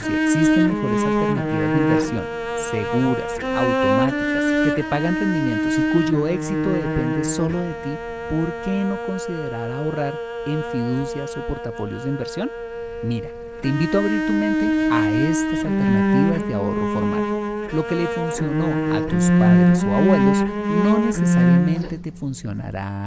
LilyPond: \new Staff \with { instrumentName = "cello" } { \time 4/4 \tempo 4 = 88 dis'4 gis4 dis4 ais4~ | ais4 c'4 d'4 dis'4~ | dis'4 dis2 ais4~ | ais1~ |
ais1 | dis'2. g4 | gis2 ais4 dis4 | f4 g4 gis4 f4 | }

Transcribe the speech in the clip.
si existen mejores alternativas de inversión, seguras, automáticas, que te pagan rendimientos y cuyo éxito depende solo de ti, ¿por qué no considerar ahorrar en fiducias o portafolios de inversión? Mira, te invito a abrir tu mente a estas alternativas de ahorro formal. Lo que le funcionó a tus padres o abuelos no necesariamente te funcionará